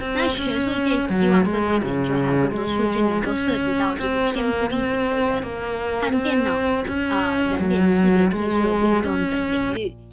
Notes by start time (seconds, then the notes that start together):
0.00 C4
0.37 C#4
1.09 F#3
1.45 G#3
1.82 C#3
2.51 G#3
3.25 C#4
3.99 C4
4.34 A#3
4.70 C4
5.42 A#3
6.12 C4
6.87 C#4
7.59 F#3
8.32 G#3
9.03 C#4